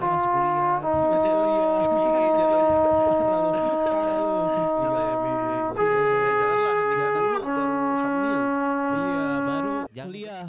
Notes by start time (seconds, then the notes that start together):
0.00 F4
0.81 D#4
5.76 G#4
7.41 C#4